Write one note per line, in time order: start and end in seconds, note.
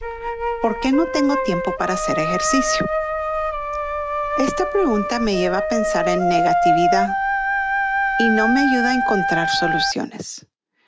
0.01 0.89 A#4
0.91 1.77 C5
1.77 3.51 D#5
3.51 5.27 D5
5.31 6.18 D#5
6.18 7.06 F5
7.06 9.92 G5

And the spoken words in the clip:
¿por qué no tengo tiempo para hacer ejercicio? Esta pregunta me lleva a pensar en negatividad y no me ayuda a encontrar soluciones.